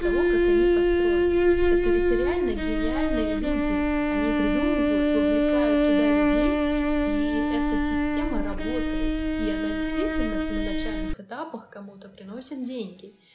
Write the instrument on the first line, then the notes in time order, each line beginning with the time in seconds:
viola
0.00 F4
2.56 D#4
3.41 D4
8.58 D#4